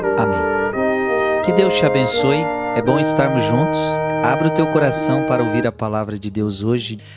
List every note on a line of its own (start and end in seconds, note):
0.00 0.71 G3
0.00 0.72 D4
0.00 0.72 A#4
0.00 0.37 A#4
0.37 0.72 A4
0.72 1.07 C4
0.72 2.13 D#4
0.72 1.43 G4
0.72 1.42 D#5
1.07 1.43 A#3
1.42 2.10 G#3
1.42 2.13 C5
1.42 2.84 F5
2.10 2.81 A#3
2.10 2.84 D4
2.10 5.65 A#4
2.84 4.95 D#3
2.84 5.65 D#4
2.84 5.65 G5
4.95 5.65 D#4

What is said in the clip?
Amém. Que Deus te abençoe. É bom estarmos juntos. Abra o teu coração para ouvir a palavra de Deus hoje.